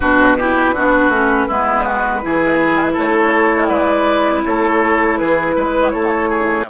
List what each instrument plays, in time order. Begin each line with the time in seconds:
0.00 bassoon B2, clarinet D4, oboe F#4, flute B4
0.37 clarinet E4, oboe G4
0.74 bassoon B3, clarinet D4, oboe F#4
1.08 bassoon A3, clarinet C#4
1.47 bassoon G#3, clarinet B3, oboe E4
1.83 oboe F#4
2.22 bassoon E3, clarinet E4, oboe G#4
2.93 bassoon A3, oboe A4, flute C#5
3.66 bassoon G#3, oboe B4, flute D5
4.44 bassoon A3, oboe A4, flute C#5
5.18 bassoon E3, oboe G#4, flute B4
5.55 bassoon G#3, oboe B4
5.90 bassoon A3, oboe A4, flute C#5
6.29 oboe G#4